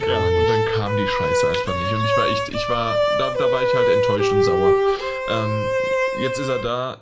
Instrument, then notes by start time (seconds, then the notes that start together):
violin
0.00 A4
0.86 B4
1.66 C#5
2.52 D5
3.34 B4
4.18 G4
4.99 C5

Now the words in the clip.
kam ja, und dann kam die Scheiße einfach nicht. Und ich war echt, ich war, da, da war ich halt enttäuscht und sauer. Ähm, jetzt ist er da,